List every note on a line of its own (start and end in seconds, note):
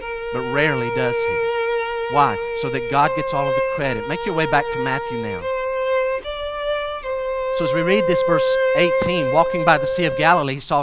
0.00 3.00 A#4
3.00 3.80 C5
3.81 5.41 A#4
5.41 6.21 C5
6.24 7.02 D5
7.02 10.42 C5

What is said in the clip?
but rarely does He. Why? So that God gets all of the credit. Make your way back to Matthew now. So, as we read this, verse 18, walking by the Sea of Galilee, he saw